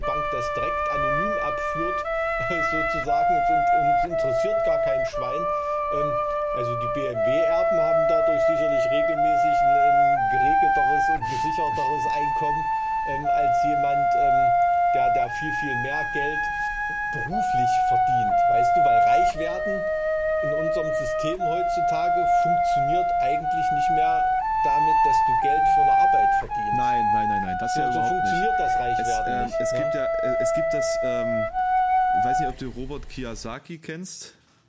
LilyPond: \new Staff \with { instrumentName = "flute" } { \time 4/4 \tempo 4 = 59 d''2 e''4 f''4 | e''4 d''2 e''4~ | e''4 f''4 g''4 a''4~ | a''4 f''2 gis''4~ |
gis''4 fis''4 f''4 dis''4~ | dis''4 f''2 fis''4 | a''4 g''4 gis''4 fis''4~ | fis''4 e''2 fis''4 | }